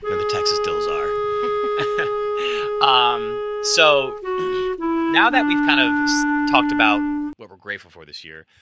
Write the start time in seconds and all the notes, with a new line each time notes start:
0.02 G#4
4.22 F#4
4.78 E4
5.27 D4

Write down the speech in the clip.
I know the Texas Dills are. um, so now that we've kind of talked about what we're grateful for this year,